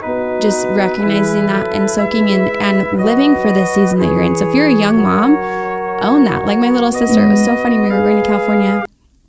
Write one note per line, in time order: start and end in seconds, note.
0.00 1.02 B3
0.00 0.98 D#4
0.00 1.01 F#4
0.00 1.98 B4
1.00 1.49 E3
1.00 2.97 E4
1.00 1.50 G#4
1.49 1.97 F#3
1.49 1.99 A4
1.97 2.95 G#3
1.97 4.94 B4
1.97 2.96 E5
2.98 3.96 F#3
2.98 3.96 F#4
2.98 3.96 D#5
3.96 4.94 E3
3.96 4.95 G#4
3.96 6.93 C#5
4.94 6.89 F#3
4.94 7.90 F#4
4.94 6.91 A#4
6.89 7.88 B3
6.89 8.85 B4
6.89 7.90 D#5
7.88 8.85 G#3
7.88 8.85 G#4
7.88 8.85 F5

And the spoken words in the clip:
just recognizing that and soaking in and living for the season that you're in. So if you're a young mom, own that. Like my little sister, it was mm-hmm. so funny. We were going to California